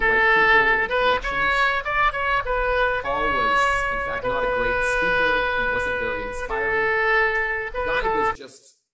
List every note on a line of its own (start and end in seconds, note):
0.00 0.89 A4
0.89 1.19 B4
1.23 1.83 C#5
1.84 2.12 D5
2.12 2.42 C#5
2.45 3.03 B4
3.03 4.22 C#5
4.22 6.49 B4
6.49 7.70 A4
7.74 8.02 B4
8.02 8.33 A4